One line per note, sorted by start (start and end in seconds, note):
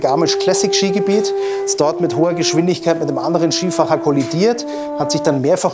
0.00 1.82 G4
1.82 2.73 F4
2.75 4.52 E4
4.52 5.43 D4